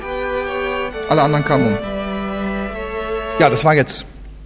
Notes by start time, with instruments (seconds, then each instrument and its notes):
0.00 cello B3, viola G4, violin B4 G5
0.46 violin C#5
0.90 cello A3, viola A4, violin D5 F#5
1.82 cello G3, viola B4, violin E5
2.69 cello A3, viola A4, violin C#5